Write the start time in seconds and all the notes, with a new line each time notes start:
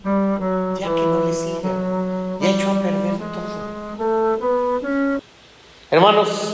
0.04 G3
0.39 F#3
0.83 E3
1.62 F#3
2.39 G3
3.18 G#3
3.97 A3
4.40 B3
4.81 C#4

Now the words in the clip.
ya que no le siga, ya echó a perder todo. Hermanos,